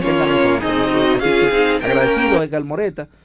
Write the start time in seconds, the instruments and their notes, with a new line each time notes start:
0.00 cello A#3, viola C#4, violin F4 C#5
0.59 cello C4, violin D#4 D#5, viola G#4
0.91 viola F#4
1.19 cello C#4, viola F4, violin G#4 F5
1.51 cello C4, viola D#4
1.80 cello A#3, viola C#4, violin A#4 G5